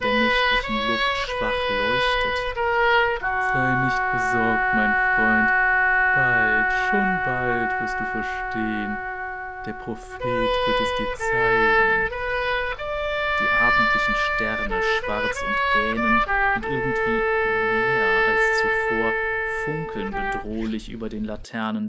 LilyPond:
\new Staff \with { instrumentName = "oboe" } { \time 4/4 \tempo 4 = 94 b'4 cis''4 b'2 | ais'4 fis'2.~ | fis'1~ | fis'1 |
b'4. a'4. b'4 | d''2. a'8 b'8 | cis''4 d''8 g'8 a'2~ | a'2.~ a'8 g'8 | }